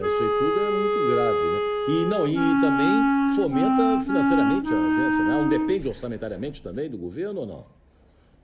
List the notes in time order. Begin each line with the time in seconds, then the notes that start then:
0.00 G#4
2.31 C#4
3.47 C4
4.04 C#4
4.62 D#4